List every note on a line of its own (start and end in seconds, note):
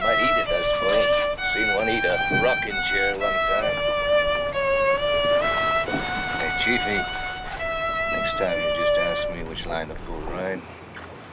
0.00 0.45 E5
0.46 1.36 D5
1.37 1.78 F#5
1.78 2.69 G5
2.69 3.14 F#5
3.20 3.61 E5
3.61 4.52 D5
4.53 4.98 C#5
4.98 5.41 D5
5.41 5.86 E5
5.86 7.55 F#5
7.58 8.47 E5
8.47 9.37 D5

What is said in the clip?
Might eat it, I suppose. Seen one eat a rocking chair one time. Hey, Chiefy, next time you just ask me which line to pull, right?